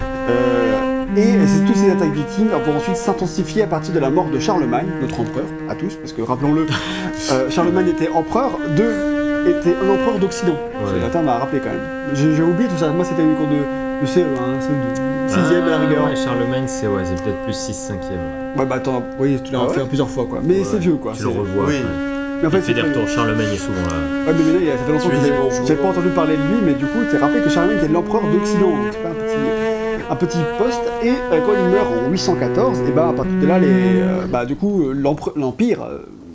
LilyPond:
\new Staff \with { instrumentName = "cello" } { \time 4/4 \tempo 4 = 56 c'4 g4 ais4 dis4~ | dis2 dis'2 | d'4 c'8 ais8 c'2~ | c'1~ |
c'1 | cis'4 d'4 cis'4 b4 | cis'4 d'4 gis4 a4 | ais4 b4 b,4 fis4 | }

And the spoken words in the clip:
Euh, et toutes ces attaques vikings vont ensuite s'intensifier à partir de la mort de Charlemagne, notre empereur, à tous, parce que rappelons-le, euh, Charlemagne était empereur de était un empereur d'Occident. Ouais. C'est un terme à rappeler quand même. J'ai oublié tout ça. Moi, c'était les cours de, de CE1, CE2, 6ème à la rigueur. Ouais, Charlemagne, c'est ouais, c'est peut-être plus 6 5 e ouais. Ouais, bah attends, oui, tu l'as Ah ouais fait plusieurs fois, quoi. Mais Ouais, c'est vieux, quoi. Tu le revois oui. Mais en fait, il fait des retours. Charlemagne est souvent là. Ouais, mais il a- ça fait longtemps Tu que j'ai pas entendu parler de lui, mais du coup, c'est rappelé que Charlemagne était l'empereur d'Occident, donc c'est pas un petit, un petit poste. Et euh, quand il meurt en 814, et ben à partir de là, les, euh, bah, du coup, l'empire euh,